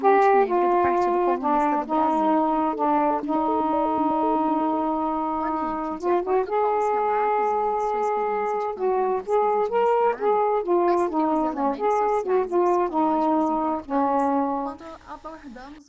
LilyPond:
\new Staff \with { instrumentName = "saxophone" } { \time 4/4 \tempo 4 = 130 g'4 f'2 d'4 | dis'2 d'4 dis'4~ | dis'1~ | dis'4 f'8 fis'8 gis'2~ |
gis'2. fis'4 | gis'4 ais'4 gis'4 f'4 | dis'4 cis'8 gis'4 fis'8 f'4 | dis'2 cis'2 | }